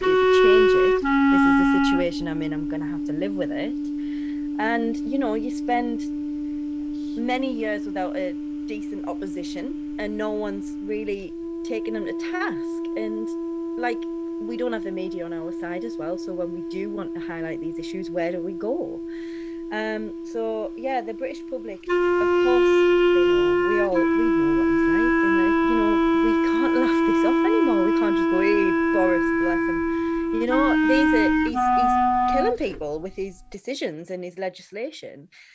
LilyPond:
\new Staff \with { instrumentName = "clarinet" } { \time 4/4 \tempo 4 = 59 fis'4 cis'4 d'2~ | d'1~ | d'2. e'4~ | e'1~ |
e'1~ | e'4. f'2 e'8~ | e'1~ | e'2 dis'4 b4 | }